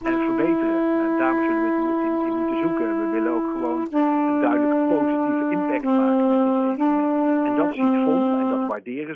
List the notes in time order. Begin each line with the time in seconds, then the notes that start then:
0.00 E4
3.89 D4
5.82 C4
6.77 D4
7.74 C4